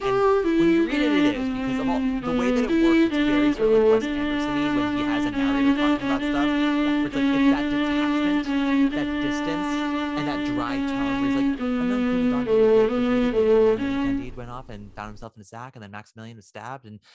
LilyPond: \new Staff \with { instrumentName = "viola" } { \time 4/4 \tempo 4 = 135 g'4 e'4 d'4 c'4~ | c'4 b4 e'4 d'4 | a4 d'2. | cis'4 d'8 cis'8 d'2 |
cis'4 d'2 cis'4 | d'1 | cis'2 b2 | a4 b4 a4 cis'4 | }